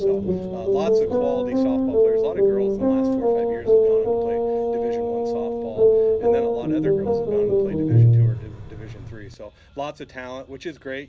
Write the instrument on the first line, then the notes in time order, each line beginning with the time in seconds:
tuba
0.00 G3
0.26 F#3
0.64 G3
0.85 A3
1.10 B3
1.51 C4
1.91 A3
2.36 G3
2.80 C4
3.21 A#3
3.65 A3
4.04 A#3
5.77 A3
6.21 A#3
6.62 D#3
6.83 G3
7.05 A#3
7.26 G#3
7.48 G3
7.70 D#3
7.89 A#2